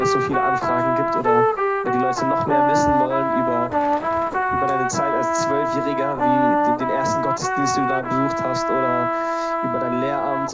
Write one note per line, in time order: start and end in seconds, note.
0.00 0.31 G4
0.33 0.62 F#4
0.62 1.23 E4
1.24 1.55 A4
1.56 1.86 G4
1.86 2.16 F#4
2.16 2.47 E4
2.49 3.09 D4
3.09 3.70 E4
3.70 4.01 D4
4.01 4.32 E4
4.33 4.93 F#4
4.93 6.17 E4
6.19 6.79 D4
6.79 7.41 E4
7.41 8.03 F#4
8.04 10.51 E4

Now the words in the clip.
es so viele Anfragen gibt oder weil die Leute noch mehr wissen wollen über, über deine Zeit als Zwölfjähriger, wie den ersten Gottesdienst, den du da besucht hast oder über dein Lehramt